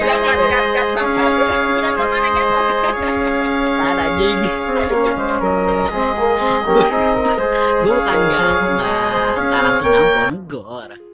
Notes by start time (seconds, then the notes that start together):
0.00 G#3 G#4 C5 D#5
0.98 C#4 C#5 F5
1.47 C#3
1.96 G#3 C5 D#5
2.93 C#4 C#5 F5
4.66 C4
4.89 A#3 C#4
5.15 G#3 C5
5.40 F#3 A#4 D#5
5.90 G#3 C4 G#4
6.17 A#3
6.38 C4
6.65 A#3 C#4 G4
6.89 C4 D#4 G#4
7.13 A#4
7.37 G#3 G#4 C5
7.86 C#3 C#5 F5
8.10 D#3
8.37 F3
8.59 F#3
8.83 G#3 D#5
9.11 C5
9.35 C#4 C#5 F5
9.57 C4
9.83 A#3 A#4 G5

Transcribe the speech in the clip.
Udah cut cut cut bangsat. Kunciran gua mana jatuh? Tak ada anjing. gue gue bukan nggak nggak nggak langsung nampol negor.